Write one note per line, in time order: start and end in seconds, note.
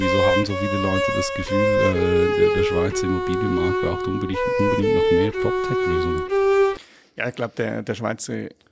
0.00 0.45 C5
0.49 1.46 C#5
1.47 1.93 C5
1.93 2.90 G#4
2.91 4.33 F#4
4.33 4.81 B4
4.81 5.29 A4
5.33 6.29 F#4
6.29 6.77 G4